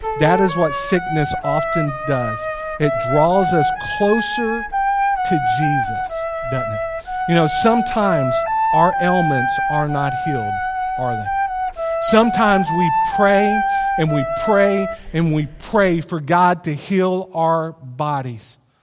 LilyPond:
\new Staff \with { instrumentName = "flute" } { \time 4/4 \tempo 4 = 128 a'4 cis''4 fis''4 e''4 | dis''2 e''4 fis''4 | gis''2 g''4 fis''4 | g''8 fis''8 e''2 fis''4~ |
fis''4 e''4 a''4 g''4~ | g''4 fis''2. | g''8 fis''8 e''4 fis''8 g''8 a''4 | g''2 e''2 | }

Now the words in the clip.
That is what sickness often does. It draws us closer to Jesus, doesn't it? You know, sometimes our ailments are not healed, are they? Sometimes we pray and we pray and we pray for God to heal our bodies.